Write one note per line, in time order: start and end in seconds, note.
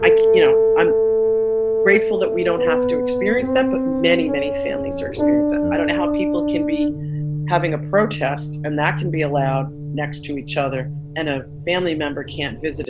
0.00 2.55 A3
2.55 3.41 B3
3.41 4.26 C4
4.26 5.12 C#4
5.18 6.88 D4
6.88 12.85 D3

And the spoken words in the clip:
I, you know, I'm grateful that we don't have to experience that, but many, many families are experiencing that. Yeah. I don't know how people can be having a protest and that can be allowed next to each other and a family member can't visit